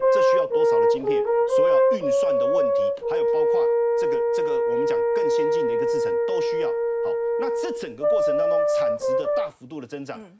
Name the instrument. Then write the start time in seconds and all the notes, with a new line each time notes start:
horn
0.00 C5
0.50 A#4
1.02 G#4
1.25 A#4
1.49 C5
2.00 C#5
3.01 A#4
8.00 D5
9.00 C5
9.24 D5